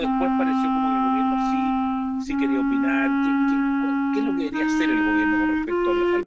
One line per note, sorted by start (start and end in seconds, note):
0.00 2.26 C4
2.26 4.52 C#4
4.52 5.65 D#4
5.67 6.23 F4